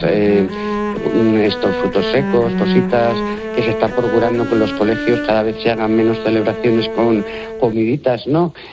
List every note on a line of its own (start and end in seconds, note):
0.00 0.21 E3
0.25 0.48 F#3
0.48 0.96 G#3
0.96 1.45 A3
1.47 1.92 B3
1.92 2.16 A3
2.16 2.40 G3
2.44 2.89 F#3
2.89 3.37 G#3
3.37 3.86 A3
3.90 4.35 B3
4.35 4.81 C#4
4.81 5.30 D4
5.33 7.73 A3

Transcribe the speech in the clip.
Eh, estos frutos secos, cositas que se está procurando con los colegios, cada vez se hagan menos celebraciones con comiditas, ¿no?